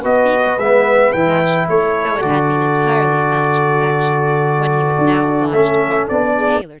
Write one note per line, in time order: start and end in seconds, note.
0.00 0.57 B3
0.00 0.58 F#4
0.00 1.65 B4
0.00 0.58 D#5
0.57 1.12 G#3
0.57 1.15 B3
0.57 1.12 E5
1.12 1.68 E3
1.12 2.20 E4
1.12 1.67 G5
1.68 2.23 A3
1.68 6.36 A4
1.68 2.21 C#5
2.20 4.98 D3
2.20 5.50 F#4
2.20 5.52 D5
4.98 5.52 D4
5.52 6.07 A3
5.52 6.10 C#4
5.52 6.07 E5
6.08 6.62 B3
6.08 6.62 D4
6.08 6.62 D5
6.36 6.62 G#4